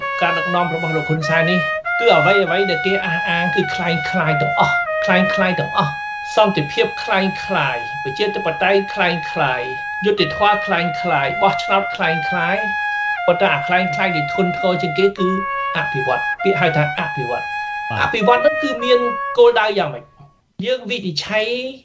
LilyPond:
\new Staff \with { instrumentName = "trumpet" } { \time 4/4 \tempo 4 = 99 cis''4 fis''4 dis''4 f''4 | fis''4 gis''4 fis''4 f''4 | dis''4 gis''2.~ | gis''1~ |
gis''8. dis''4 f''2 g''16~ | g''8. gis''4 f''2~ f''16~ | f''4 cis''4 gis''4 f''8 fis''8 | gis''2 dis''4 cis''4 | }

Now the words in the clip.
ការដឹកនាំរបស់លោកហ៊ុនសែននេះគឺអ្វីអ្វីដែលគេអះអាងគឺคล้ายคล้ายទាំងអស់คล้ายคล้ายទាំងអស់សន្តិភាពคล้ายคล้ายប្រជាធិបតេយ្យคล้ายคล้ายយុត្តិធម៌คล้ายคล้ายបោះឆ្នោតคล้ายคล้ายប៉ុន្តែអាคล้ายคล้ายដែលធន់ធ្ងរជាងគេគឺអភិវឌ្ឍពាក្យហៅថាអភិវឌ្ឍអភិវឌ្ឍហ្នឹងគឺមានគោលដៅយ៉ាងម៉េចយើងវិនិច្ឆ័យ